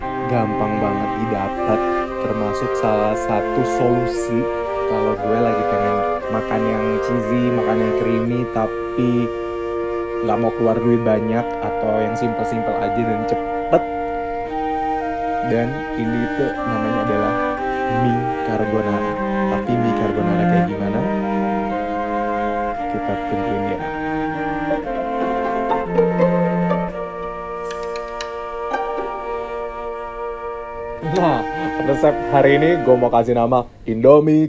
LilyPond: <<
  \new Staff \with { instrumentName = "flute" } { \time 4/4 \tempo 4 = 58 c''4. d''8 dis''4 f''4 | d''4 f''4 dis''2 | d''2. f''4~ | f''2 g''8 f''8 g''4~ |
g''2. f''4 | dis''8 f''2~ f''8 g''4 | f''4 dis''4 d''2~ | d''2 g''4 f''4 | }
  \new Staff \with { instrumentName = "flute" } { \time 4/4 g'2 c''2 | ais'4 d''4 c''2 | ais'1~ | ais'1 |
d''4 g'4 c''4 f'4 | ais'4 c''4 ais'2 | c''4 a'4 ais'2~ | ais'1 | }
  \new Staff \with { instrumentName = "viola" } { \time 4/4 dis'4. f'8 g'4 f'4~ | f'8 g'8 gis'4 g'4 fis'4 | f'2. d'4~ | d'2 dis'2 |
d'4 dis'2 d'4 | dis'2 d'4 dis'8 d'8 | c'4 f'2.~ | f'2 dis'4 f'4 | }
  \new Staff \with { instrumentName = "cello" } { \time 4/4 c4 c'4. ais8 a4 | ais4 b4 c'8 ais8 a4 | ais1~ | ais2 dis'4. d'8 |
c'8 b8 c'8 ais8 gis8 g8 gis8 f8 | g4 gis4 ais4 dis4 | a4 f4 ais2~ | ais2 dis'4 d'4 | }
>>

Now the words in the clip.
gampang banget didapat. Termasuk salah satu solusi kalau gue lagi pengen makan yang cheesy, makan yang creamy, tapi nggak mau keluar duit banyak atau yang simple-simple aja dan cepet. Dan ini tuh namanya adalah mie carbonara. Tapi mie carbonara kayak gimana? Kita tungguin ya. Nah, resep hari ini gue mau kasih nama Indomie